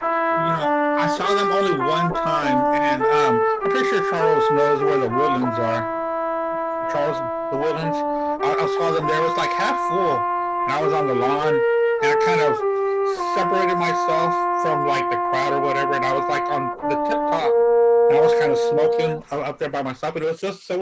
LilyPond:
\new Staff \with { instrumentName = "trombone" } { \time 4/4 \tempo 4 = 100 e'4 d'4 g'4 f'8 e'8 | d'4 a'4 g'4 a'4 | g'8 f'8 e'2.~ | e'4 d'4 g'4 f'4~ |
f'2 g'4 ais'4 | a'4 g'4 f'2~ | f'1 | d'4 ais2. | }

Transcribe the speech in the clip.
Cool. You know, I saw them only one time, and um, I'm pretty sure Charles knows where the Woodlands are. Charles the Woodlands. I, I saw them there. It was like half full, and I was on the lawn, and I kind of separated myself from like the crowd or whatever, and I was like on the tip top, and I was kind of smoking up there by myself, and it was just so